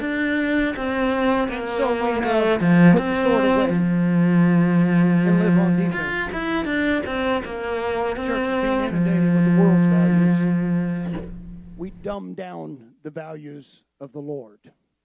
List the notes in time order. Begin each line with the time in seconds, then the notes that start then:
0.00 D4
0.76 C4
1.48 A#3
2.23 A3
2.60 F3
2.97 C4
3.69 F3
5.92 F4
6.32 E4
6.65 D4
7.05 C4
7.44 A#3
8.16 C4
8.91 F3